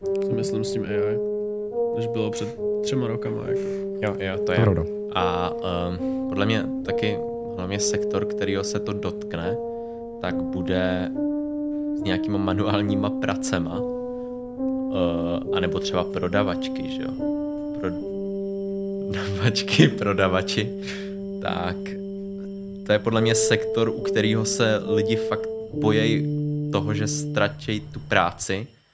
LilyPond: \new Staff \with { instrumentName = "tuba" } { \time 4/4 \tempo 4 = 70 g4 gis4 ais4 gis4 | g4 gis4 ais4 c'4 | ais4 gis2 ais4 | c'4 d'4 dis'4 c'4 |
b4 c'4 g4 c'4 | d'4 g2.~ | g2. a4 | g4 a4 d2 | }